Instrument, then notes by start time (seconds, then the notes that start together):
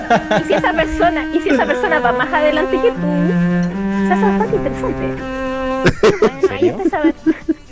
cello
0.00 D#4
1.51 B3
2.23 C4
2.95 F3
3.73 G3
4.43 C3
5.19 C4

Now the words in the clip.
y si esa persona, y si esa persona va más adelante que tú, se hace bastante interesante. Bueno, ahí empecé a ver,